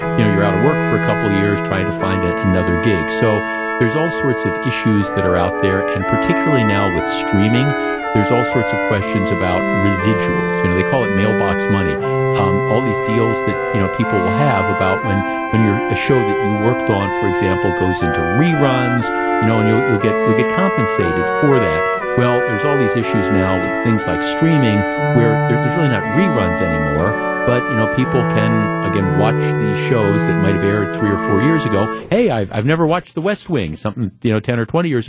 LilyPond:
<<
  \new Staff \with { instrumentName = "trumpet" } { \time 4/4 \tempo 4 = 60 b'2 cis''2~ | cis''4 d''4 e''4 fis''4 | f''4 e''4 d''2 | e''2 f''4 g''4~ |
g''4 a''4 g''4 f''4 | e''4 fis''8 e''8 d''4 e''4 | fis''2 e''4 d''4 | cis''4 b'2 cis''4 | }
  \new Staff \with { instrumentName = "trumpet" } { \time 4/4 gis'2 a'2~ | a'4. gis'8 a'4. gis'8 | a'8 b'8 c''2 b'4 | c''1~ |
c''2 d''8 e''8 a'8 b'8 | cis''2 b'4 a'4~ | a'1~ | a'2 gis'4 a'4 | }
  \new Staff \with { instrumentName = "horn" } { \time 4/4 e'1~ | e'4 d'4 e'2 | d'4 e'4 a'4 g'4~ | g'2 a'4 e'8 f'8 |
g'8 e'8 f'4. e'8 f'8 g'8 | a'4 ais'4 fis'8 g'8 fis'8 e'8 | d'2 cis'4 d'4 | e'4 fis'4 e'2 | }
  \new Staff \with { instrumentName = "double bass" } { \time 4/4 e2 a2~ | a4 b4 cis'4 d'4~ | d'4 a8 g8 f4 g4 | c4 c'8 b8 a4 c'8 d'8 |
e'8 c'8 f'4 b8 cis'8 d'4 | a4 fis4 b4 cis'4 | d'4 d4 a4 fis4 | e4 d4 e4 a4 | }
>>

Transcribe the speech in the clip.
you know, you're out of work for a couple years trying to find a, another gig. So there's all sorts of issues that are out there, and particularly now with streaming, there's all sorts of questions about residuals. You know, they call it mailbox money. Um, all these deals that you know people will have about when when you're a show that you worked on, for example, goes into reruns. You know, and you'll you'll get you'll get compensated for that. Well, there's all these issues now with things like streaming where there, there's really not reruns anymore but you know people can again watch these shows that might have aired three or four years ago. Hey, I've I've never watched The West Wing, something you know ten or twenty years